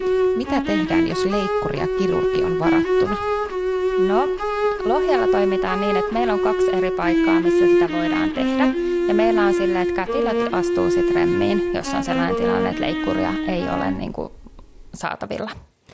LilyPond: \new Staff \with { instrumentName = "viola" } { \time 4/4 \tempo 4 = 137 fis'4 cis'8 dis'8 e'8 fis'8 gis'4 | fis'2 e'8 fis'8 gis'4 | fis'2 gis'4 fis'4~ | fis'4 gis'4 fis'2 |
e'4 f'4 dis'4 c'4 | f'2. ais4 | f'2. cis'8 c'8 | ais4 dis'2 cis'4 | }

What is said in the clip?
Mitä tehdään, jos leikkuri ja kirurgi on varattuna? No, Lohjalla toimitaan niin, että meillä on kaksi eri paikkaa, missä sitä voidaan tehdä. Ja meillä on silleen, että kätilöt astuu sitten remmiin, jos on sellainen tilanne, että leikkuria ei ole niin kuin saatavilla.